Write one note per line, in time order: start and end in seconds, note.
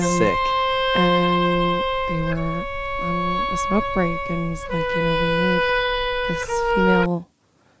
0.00 2.35 C5
2.35 4.68 C#5
4.68 6.45 B4
6.48 7.06 A#4